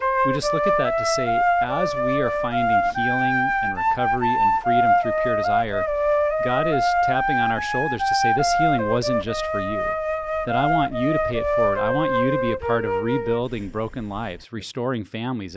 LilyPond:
\new Staff \with { instrumentName = "flute" } { \time 4/4 \tempo 4 = 143 c''4 d''4 e''4 f''4 | d''2 f''4 g''4~ | g''4 a''8 g''8 a''4 f''4 | dis''4 f''8 dis''8 d''4 dis''4 |
f''4 g''4 gis''4 g''4 | f''4 c''8 d''8 dis''2~ | dis''4 f''4 dis''4 d''4 | c''2 ais'2 | }